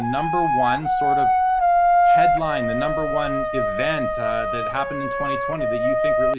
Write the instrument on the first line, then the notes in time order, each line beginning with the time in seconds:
flute
0.00 G#5
0.82 F#5
1.60 F5
2.40 D#5
4.75 C#5
5.56 D#5